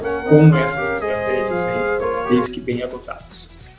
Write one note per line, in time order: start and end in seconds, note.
0.00 0.24 A#3
0.00 0.25 C#4
0.00 0.48 A#4
0.00 0.52 F#5
0.24 0.49 C4
0.24 0.50 D#4
0.48 1.00 C#4
0.48 0.76 F4
0.48 0.73 G#4
0.48 1.00 F5
0.76 1.00 G4
0.76 1.02 A#4
1.00 1.25 G#3
1.00 2.00 G#4
1.00 2.26 C5
1.00 1.50 D#5
1.25 1.49 G3
1.49 1.73 F3
1.49 1.99 F5
1.74 1.99 G#3
1.99 2.46 A#3
1.99 2.25 F4
1.99 2.46 C#5
2.25 2.36 G4
2.25 2.38 A#4
2.36 2.46 F4
2.36 2.46 G#4